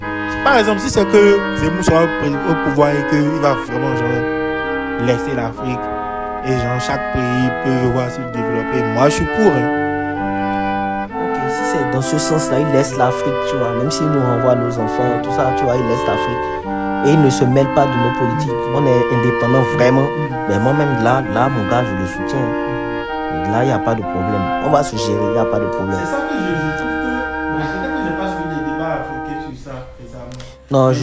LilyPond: <<
  \new Staff \with { instrumentName = "flute" } { \time 4/4 \tempo 4 = 65 b'4 cis''4 b'8 ais'8 b'8 cis''8 | ais'2 gis'4 dis''4 | e''2 fis''4 g''4 | fis''4 e''4 d''4 e''4 |
fis''8 g''8 a''4 g''4 a''4 | ais''2 g''4 gis''4~ | gis''4 g''4 f''4 d''4 | g''1 | }
  \new Staff \with { instrumentName = "oboe" } { \time 4/4 gis'4 ais'4 gis'8 g'8 gis'8 ais'8 | g'2 dis'4 gis'4~ | gis'4 a'2 b'4 | a'4 g'8 a'8 b'4 e'4 |
a'8 b'8 c''4 ais'4 c''4 | d''2 ais'4 c''4 | ais'2 c''4 ais'4~ | ais'1 | }
  \new Staff \with { instrumentName = "clarinet" } { \time 4/4 dis'4 e'8 dis'4 cis'8 dis'8 e'8 | dis'4 cis'4 b2~ | b4 cis'4 d'2 | c'8 d'8 e'4 g'2 |
fis'8 g'8 fis'4 d'4 dis'4 | f'2 dis'2 | f'4 dis'4 c'4 f'4 | dis'1 | }
  \new Staff \with { instrumentName = "bassoon" } { \time 4/4 gis4 g4 gis4 cis4 | dis2 gis,4 gis4 | e4 a4 d4 g4 | a8 b8 c'4 b4 cis'4 |
d'4 d4 g4 c'4 | ais2 dis'8 cis'8 c'4 | d'4 dis'4 f'4 ais4 | dis'1 | }
>>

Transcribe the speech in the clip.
Par exemple, si c'est que Zemmour sera au, pouvoir et qu'il va vraiment genre laisser l'Afrique et genre chaque pays peut voir se développer, moi je suis pour. Hein. Ok, si c'est dans ce sens-là, il laisse l'Afrique, tu vois. Même s'il nous renvoie nos enfants, tout ça, tu vois, il laisse l'Afrique. Et il ne se mêle pas de nos politiques. On est indépendant vraiment. Mais moi-même, là, là, mon gars, je le soutiens. Là, il n'y a pas de problème. On va se gérer, il n'y a pas de problème. C'est ça que je, je trouve que. Bon, peut-être que j'ai pas suivi des débats africains sur ça récemment. Non, Mais je...